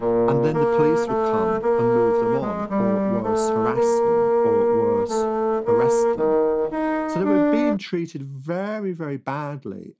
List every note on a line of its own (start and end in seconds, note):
0.00 0.53 A#2
0.53 1.06 A#3
1.06 1.60 A3
1.62 2.41 A#3
2.41 2.67 G#3
2.69 3.22 G3
3.23 3.74 A3
3.74 5.08 A#3
5.08 5.61 A3
5.65 6.15 A#3
6.15 6.69 D#3
6.70 7.23 D#4
7.23 7.77 D4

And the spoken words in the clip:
and then the police would come and move them on, or at worse, harass them, or at worse, arrest them. So they were being treated very, very badly.